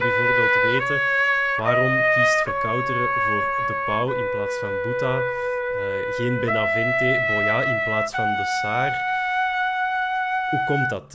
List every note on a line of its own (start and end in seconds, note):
0.00 0.79 B4
0.79 1.60 C#5
1.64 2.45 D#5
2.46 4.06 C#5
4.06 6.46 B4
6.46 8.09 E5
8.13 10.94 F#5